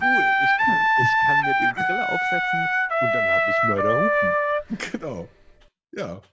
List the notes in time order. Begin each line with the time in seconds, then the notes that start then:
0.00 G5
0.58 A5
1.42 G5
1.76 F#5
2.89 E5
3.77 D5